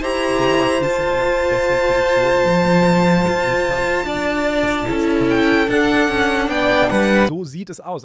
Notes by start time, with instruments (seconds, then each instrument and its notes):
0.00 cello E4, viola G4, violin C5 A#5
0.82 cello F4, viola F4, violin A5
2.44 cello F3
3.27 cello F4
4.04 cello D4, violin D5
4.86 cello C#4, viola E4, violin A4
5.29 violin G5
5.67 cello D4, viola D4, violin F#5
6.08 cello C#4
6.48 cello B3, violin D5 G5
6.89 cello G3, violin B4 F#5